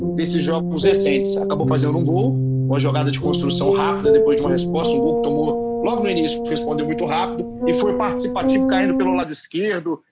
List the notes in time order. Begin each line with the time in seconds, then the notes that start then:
0.00 F3
0.81 G3
1.61 C3
3.22 F3
3.62 G3
4.03 A3
4.44 F3
4.81 A#3
7.60 B3
8.41 C4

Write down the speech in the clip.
desses jogos recentes. Acabou fazendo um gol, uma jogada de construção rápida depois de uma resposta, um gol que tomou logo no início, respondeu muito rápido e foi participativo caindo pelo lado esquerdo